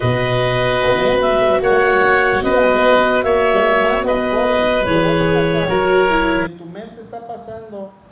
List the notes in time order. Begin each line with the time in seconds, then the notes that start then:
0.00 B2 F#4 B4 D#5
0.83 B3
1.21 E5
1.60 A#3 C#5 F#5
2.43 B3 B4 D#5
3.22 A#3 C#5 E5
4.03 B3 B4 D#5
4.84 E3 G#4 C#5
5.68 F#3 F#4 A#4
6.09 E4